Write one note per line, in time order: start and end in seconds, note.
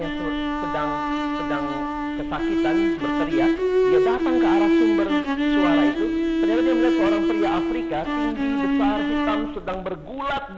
0.00 2.38 D4
2.38 2.97 E4
3.00 3.29 D4
3.30 3.57 E4
3.57 4.16 F#4
4.19 5.08 E4
5.08 5.23 D4
5.24 5.37 C#4
5.37 5.94 D4
5.94 8.02 E4
8.05 8.35 D4
8.35 8.94 C#4
8.94 9.54 D4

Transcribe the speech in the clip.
yang sedang sedang kesakitan, berteriak, dia datang ke arah sumber suara itu. Ternyata dia melihat seorang pria Afrika tinggi, besar, hitam sedang bergulat